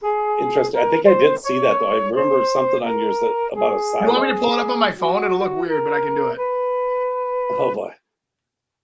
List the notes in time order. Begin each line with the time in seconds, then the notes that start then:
0.01 G#4
0.73 A#4
1.04 C5
1.42 C#5
2.13 C5
2.81 A#4
3.52 G#4
4.96 F#4
5.67 A#4
6.35 B4